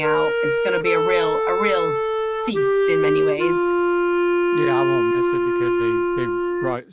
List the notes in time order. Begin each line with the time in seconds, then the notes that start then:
0.00 A#4
0.83 A4
2.52 G4
3.37 F4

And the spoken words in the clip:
out. It's going to be a real, a real feast in many ways. Yeah, I won't miss it because they they brought